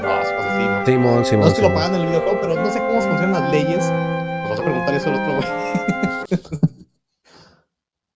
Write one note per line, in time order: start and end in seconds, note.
0.00 0.43 B3
0.00 2.51 G4
0.00 0.42 D5
0.00 0.85 F5
0.45 0.82 G3
0.45 0.84 B4
0.82 2.07 C4
0.82 6.26 C5
0.82 2.51 E5
2.09 2.51 A#3
2.52 2.94 A3
2.52 4.57 C4
2.52 3.33 F5
2.95 3.34 G3
3.33 3.74 F3
3.33 4.58 G5
3.74 4.57 E3
4.57 4.99 F3
4.57 4.99 F4
4.57 5.02 G#5
4.99 5.38 G3
4.99 5.43 D#4
4.99 5.41 G5
5.38 6.22 G#3
5.38 5.85 D4
5.38 6.24 F5
5.85 6.26 C4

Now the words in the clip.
Bros, cosas así, ¿no? Simón, no Simón. es que lo Simón. pagan en el videojuego, pero no sé cómo funcionan las leyes. Nos vas a preguntar eso al otro güey.